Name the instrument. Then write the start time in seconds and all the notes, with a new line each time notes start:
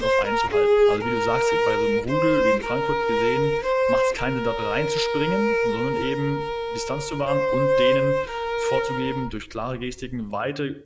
violin
0.00 C5
0.24 A#4
0.51 G#4
1.00 A#4
2.08 C5
2.61 A#4
3.62 C5
4.16 A#4
7.26 C5
8.26 A#4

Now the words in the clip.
und auch einzuhalten. Also wie du sagst, bei so einem Rudel, wie in Frankfurt gesehen, macht es keinen Sinn, dort reinzuspringen, sondern eben Distanz zu wahren und denen vorzugeben, durch klare Gestiken, weite